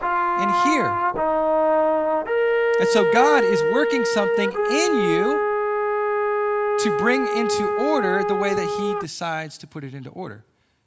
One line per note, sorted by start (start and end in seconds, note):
0.01 1.14 F4
1.16 2.26 D#4
2.26 4.52 A#4
4.54 9.05 G#4